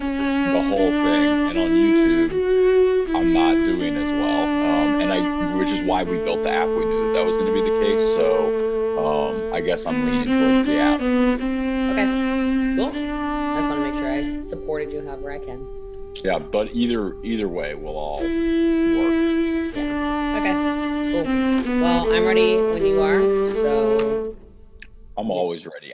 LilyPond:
\new Staff \with { instrumentName = "viola" } { \time 4/4 \tempo 4 = 79 cis'4 d'4 e'4 fis'4 | e'4 d'2. | a1~ | a4 b8 c'8 d'8 b8 c'4~ |
c'4 d'2 g'4~ | g'1 | e'2 d'2 | c'8 b8 a4 g4 a4 | }